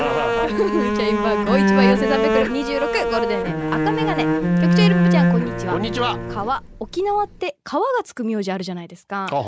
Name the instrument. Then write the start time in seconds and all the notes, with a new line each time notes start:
cello
0.00 A#3
0.48 G#3
1.48 G3
1.96 A3
2.47 A#3
3.47 D#3
4.41 F3
5.43 A#2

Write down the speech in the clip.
はあはあは 社員番号1番4326ゴールデンネーム赤メガネ。局長エルボブちゃん、こんにちは。こんにちは。川、沖縄って川がつく名字あるじゃないですか。